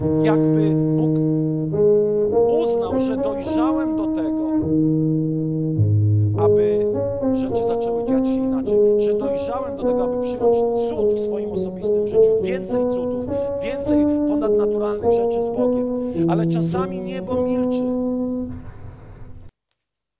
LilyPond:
\new Staff \with { instrumentName = "tuba" } { \time 4/4 \tempo 4 = 104 dis2. gis4 | ais4 c'8 cis'8 dis'2 | dis2 gis,4 gis4 | cis'8 c'8 ais4 c'4 gis4 |
cis'4 b4 ais4 gis4 | fis8 gis8 a8 fis8 b4 cis'4 | d'4 gis4 ais4 b4 | e4 fis4 b2 | }